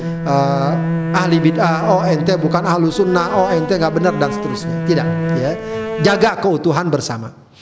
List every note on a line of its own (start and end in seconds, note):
0.00 2.90 E3
2.90 3.75 B3
3.77 4.60 G#3
4.60 5.44 E3
5.44 6.28 A3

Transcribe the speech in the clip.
eh, ahli bid'ah, oh ente bukan ahlu sunnah, oh ente nggak benar dan seterusnya. Tidak, ya. Jaga keutuhan bersama.